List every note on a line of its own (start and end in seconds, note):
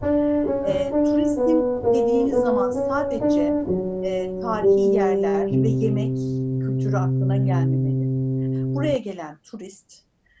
0.01 0.46 D4
0.46 0.92 C#4
0.92 1.36 D4
1.36 1.82 B3
1.83 2.29 A#3
2.32 2.74 B3
2.74 3.19 C#4
3.20 3.66 D4
3.67 4.59 F#3
4.61 5.50 G3
5.50 8.94 C3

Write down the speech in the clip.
E, turizm dediğiniz zaman sadece e, tarihi yerler ve yemek kültürü aklına gelmemeli. Buraya gelen turist